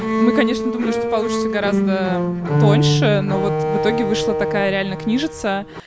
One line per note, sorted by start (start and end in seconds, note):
0.00 0.82 A3
0.85 1.22 A#3
1.22 1.63 A3
1.64 2.05 G3
2.06 2.47 F3
2.48 3.30 D3
3.30 5.76 D#3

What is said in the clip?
Мы, конечно, думали, что получится гораздо тоньше, но вот в итоге вышла такая реально книжица.